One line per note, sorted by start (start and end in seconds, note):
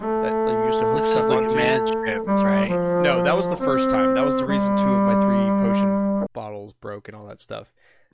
0.00 2.23 A3
2.26 2.67 G3
2.67 3.57 F3
3.58 4.47 C4
4.47 6.26 G3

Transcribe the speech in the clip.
that you used to hook This is stuff the onto. command strips, right? No, that was the first time. That was the reason two of my three potion bottles broke and all that stuff.